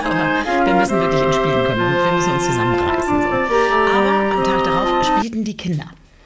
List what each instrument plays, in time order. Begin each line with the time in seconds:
0.00 bassoon G#3, clarinet D#4, oboe C5, flute G#5
0.44 bassoon C#4, clarinet F4, oboe G#4, flute F5
0.64 oboe A#4
0.87 bassoon C4, clarinet G4, oboe C5, flute E5
1.74 bassoon F3, clarinet F4, flute A5
2.64 bassoon F4
2.85 bassoon E4
3.06 bassoon D4, oboe D5
3.30 bassoon C4
3.48 bassoon A#3, clarinet G4, flute A#5
3.69 bassoon A3
3.90 bassoon G3
4.34 bassoon C4, oboe D#5
4.81 clarinet F4, flute A5
5.02 clarinet D#4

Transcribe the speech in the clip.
Aber wir müssen wirklich ins Spielen kommen. Wir müssen uns zusammenreißen. So. Aber am Tag darauf spielten die Kinder.